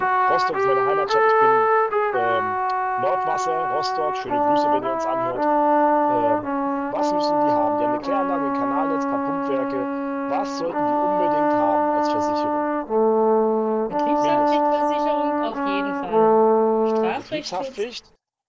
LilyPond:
\new Staff \with { instrumentName = "trombone" } { \time 4/4 \tempo 4 = 112 fis'4 g'4 a'4. gis'8 | fis'1 | d'4 e'4 d'2 | cis'4 d'2 cis'4~ |
cis'1 | d'1 | a2 d'2~ | d'4 cis'4 a2 | }